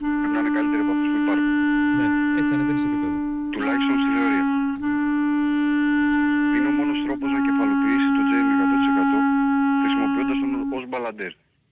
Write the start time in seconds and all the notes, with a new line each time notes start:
0.00 D4
3.57 C#4
4.78 D4
7.18 C#4